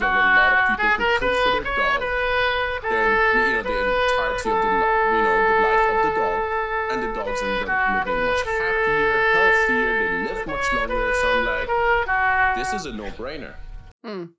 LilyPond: \new Staff \with { instrumentName = "oboe" } { \time 4/4 \tempo 4 = 149 fis'2 gis'8 ais'8 b'4 | cis''4 b'2 a'4~ | a'4 b'2 a'4~ | a'1~ |
a'2 b'4 fis'4 | b'4 a'2.~ | a'2 cis''4 b'4~ | b'4 ais'4 fis'2 | }